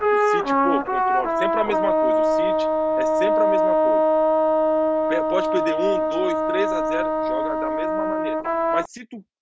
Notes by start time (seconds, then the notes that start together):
0.00 G#4
0.43 C#4
0.86 F#4
1.24 E4
1.69 D#4
8.44 E4